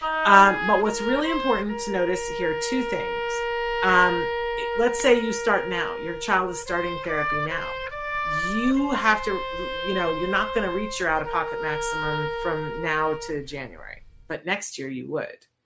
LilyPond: \new Staff \with { instrumentName = "oboe" } { \time 4/4 \tempo 4 = 144 dis'4 gis'4 ais'4 c''4 | ais'1~ | ais'1~ | ais'1 |
c''4 d''4 c''4 d''4~ | d''4 c''2.~ | c''2. ais'4~ | ais'1 | }